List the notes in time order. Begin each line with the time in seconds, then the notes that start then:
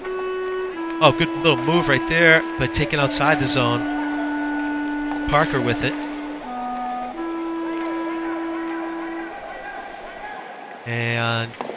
0.00 F#4
0.73 E4
2.93 D4
6.42 B3
7.13 E4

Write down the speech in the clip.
Oh, good little move right there, but taken outside the zone. Parker with it. And